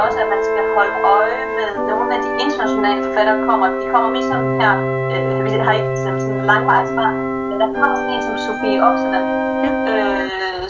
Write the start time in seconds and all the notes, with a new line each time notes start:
0.00 A3 E4 A4 C5
1.72 B3 D4 G4 D5
2.58 C4 E5
4.31 C3
6.87 C4
7.73 B3 D4 G5
8.58 C4 D#4 C5